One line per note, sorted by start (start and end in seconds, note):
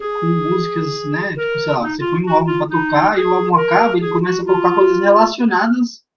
0.00 1.31 G#4
1.36 1.80 A#4
1.81 1.98 D#4
1.98 2.20 F4
2.24 2.44 F#4
2.44 2.66 F4
2.67 3.12 D#4
3.13 3.53 G#4
3.53 3.98 A#4
3.99 4.21 G#4
4.23 4.44 F#4
4.44 5.33 F4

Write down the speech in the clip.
com músicas, né? Tipo, sei lá, você põe um álbum para tocar e o álbum acaba, ele começa a colocar coisas relacionadas